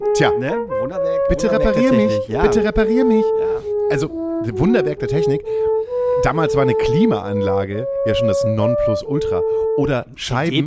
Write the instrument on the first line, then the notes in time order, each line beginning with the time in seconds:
horn
0.00 G#4
0.47 A#4
0.68 C5
0.92 C#5
1.37 C5
2.29 G#4
2.71 A4
3.62 G#4
4.07 E4
4.50 F#4
4.96 G#4
5.43 A4
5.86 B4
6.31 A4
7.22 B4
7.71 C#5
8.58 D5
9.04 A4